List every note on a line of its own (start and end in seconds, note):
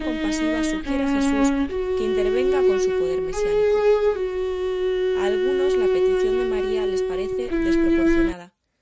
0.00 0.82 D#4
0.85 1.69 C#4
1.69 3.32 F#4
3.32 4.15 G#4
4.15 7.48 F#4
7.50 8.33 E4